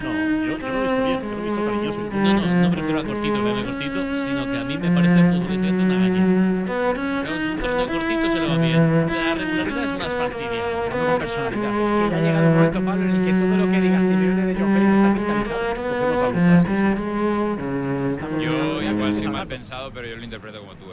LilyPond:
\new Staff \with { instrumentName = "cello" } { \time 4/4 \tempo 4 = 99 dis'4 c'4 gis4. g8 | f8 dis8 gis4 cis'2 | f4 fis2 b8 cis'8 | dis'8 b8 e'4 e4 e'8 dis'8 |
cis'8 b8 ais4 b8 ais8 gis4 | e4 fis2. | g4 gis8 ais8 b4 f8 g8 | gis4 cis4 dis4 gis,4 | }